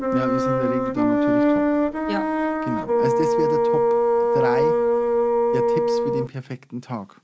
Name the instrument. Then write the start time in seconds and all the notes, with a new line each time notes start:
bassoon
0.00 C4
0.94 D4
1.93 D#4
2.86 A#3